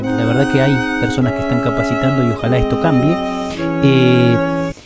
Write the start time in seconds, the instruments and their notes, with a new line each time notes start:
0.00 tuba C4, clarinet D#4, flute G#4, violin F#5
1.19 clarinet C#4, tuba C#4, violin E5
2.37 tuba G#3, clarinet C4, violin D#5
2.96 tuba F#3
3.55 tuba E3, clarinet C#4, violin C#5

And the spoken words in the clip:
la verdad que hay personas que están capacitando y ojalá esto cambie. Eh,